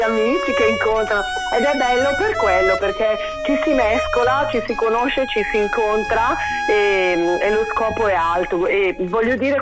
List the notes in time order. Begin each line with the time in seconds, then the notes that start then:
0.00 C#5
0.95 F#5
2.33 E5
2.80 D#5
4.69 G#5